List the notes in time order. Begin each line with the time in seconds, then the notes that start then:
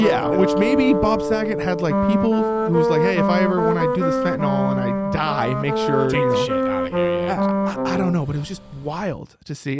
0.00 E3
0.19 D3
1.88 G3
2.29 A3
2.71 A#3
3.14 G3
3.54 A3
3.77 B3
3.98 C4
4.38 G3
5.23 G#3
5.66 A3
6.12 B3
6.47 C4
6.91 F3
7.35 G3
7.73 C3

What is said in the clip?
yeah, which maybe Bob Saget had like people who was like, hey, if I ever when I do this fentanyl and I die, make sure take you the shit out of here. Yeah, I, I, I don't know, but it was just wild to see.